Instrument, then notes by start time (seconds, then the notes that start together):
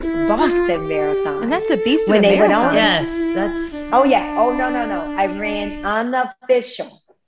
viola
0.02 E4
0.37 F4
0.73 G4
1.48 A4
2.24 D4
2.98 E4
3.71 D4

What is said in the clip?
Boston Marathon. And that's a beast when they marathon. Would yes, that's. Oh yeah. Oh no no no. I ran unofficial,